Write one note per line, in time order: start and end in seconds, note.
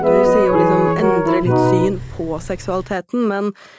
0.00 0.24 G#3
0.00 0.48 B3
0.00 0.96 B4
0.00 0.25 E5
0.25 0.48 F#3
0.25 0.45 D#5
0.45 0.98 E3
0.45 0.96 G#4
0.45 1.41 C#5
0.96 1.44 F#3
0.96 1.20 F#4
0.96 1.42 A#4
1.22 1.46 E4
1.42 1.92 B2
1.42 1.94 D#4
1.42 1.89 F#4
1.42 1.92 B4